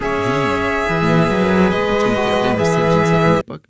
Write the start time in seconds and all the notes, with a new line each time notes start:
0.00 C#4 G#4 C#5 E5
0.87 E3 B4
1.29 F#3
1.69 G#3 D#5
2.15 F#4
2.57 E3 G#4 E5